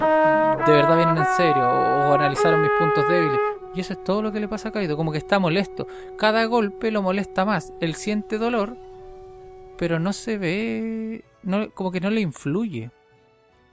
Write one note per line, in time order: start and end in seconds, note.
0.00 0.58 D#4
0.58 1.17 E4
1.17 2.35 F#4
2.36 3.53 G#4
3.53 10.59 F#4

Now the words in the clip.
de verdad vienen en serio. O, o, analizaron mis puntos débiles. Y eso es todo lo que le pasa a Kaido. Como que está molesto. Cada golpe lo molesta más. Él siente dolor. Pero no se ve no, como que no le influye.